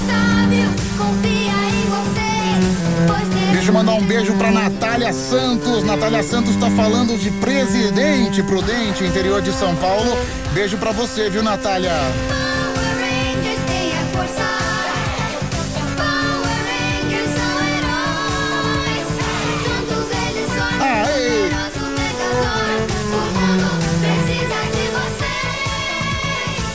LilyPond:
\new Staff \with { instrumentName = "cello" } { \time 4/4 \tempo 4 = 76 g,4 g2 fis8 e8 | fis4 g4 c4 d4 | g,4 g2 c'4~ | c'8 b8 c'2.~ |
c'1 | cis'4 d'2 d4~ | d2 d'4. cis'8 | b8 a8 gis8 fis8 e4 a4 | }